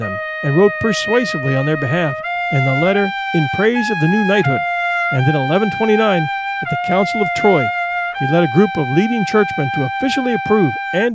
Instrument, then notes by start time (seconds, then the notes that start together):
trumpet
0.01 D#5
2.23 F5
2.94 G5
3.73 G#5
4.43 F5
5.18 G5
6.65 F5
8.14 G5